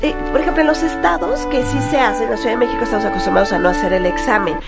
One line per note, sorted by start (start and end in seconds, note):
0.00 0.58 D4
0.00 0.58 F#4
0.00 1.15 A4
0.00 1.74 F#5
0.58 1.16 C#4
0.58 1.15 E4
1.16 2.32 B3
1.16 2.30 D4
1.16 2.30 B4
1.74 2.31 G5
2.30 3.47 C#4
2.30 3.46 E4
2.30 4.60 A4
2.30 2.90 A5
2.90 3.47 G5
3.46 4.03 D4
3.46 4.60 D4
3.46 4.60 A5
4.06 4.60 E4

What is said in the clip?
Eh, por ejemplo, en los estados que sí se hacen, en la Ciudad de México estamos acostumbrados a no hacer el examen.